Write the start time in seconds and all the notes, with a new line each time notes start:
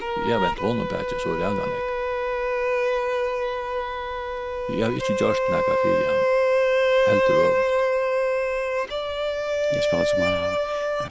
0.00 A#4
0.57 B4
4.98 C5
8.89 D5